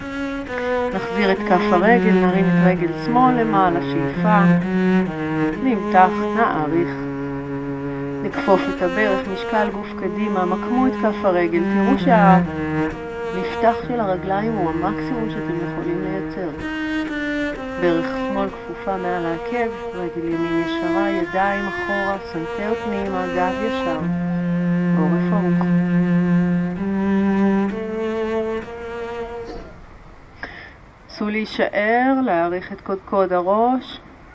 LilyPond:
\new Staff \with { instrumentName = "cello" } { \time 4/4 \tempo 4 = 65 cis'8 b8 ais8 gis8 fis8 f8 dis4 | cis8 f8 fis8 dis8 gis4 cis4~ | cis4 cis'8 c'8 ais8 gis4.~ | gis8 g8 f8 dis8 ais4 dis4~ |
dis2 dis'8 d'8 c'4 | ais2 e'4 f'4 | ais4 c'4 f2~ | f4 g4 a4 ais4 | }